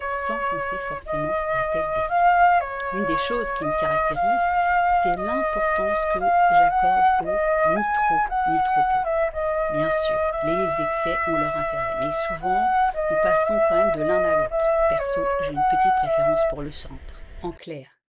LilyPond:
\new Staff \with { instrumentName = "flute" } { \time 4/4 \tempo 4 = 116 cis''2 dis''2 | f''4 cis''2 dis''4 | f''2 dis''2 | f''4 fis''4 dis''4 gis''4 |
fis''4. e''8 dis''2 | e''1 | fis''4 dis''4 e''4 dis''4 | e''4 cis''4 fis''4 e''4 | }